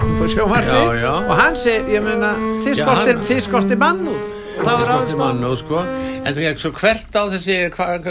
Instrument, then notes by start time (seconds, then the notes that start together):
double bass
0.00 A3
0.58 A#3
1.15 B3
1.72 C4
2.02 A#3
2.31 A3
2.88 A#3
3.17 G#3
3.45 G3
4.02 G#3
4.63 D#3
5.79 C4